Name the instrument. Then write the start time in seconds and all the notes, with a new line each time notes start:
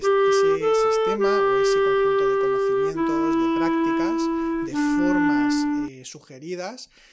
clarinet
0.02 G4
0.59 A4
1.18 G4
2.93 E4
4.71 D4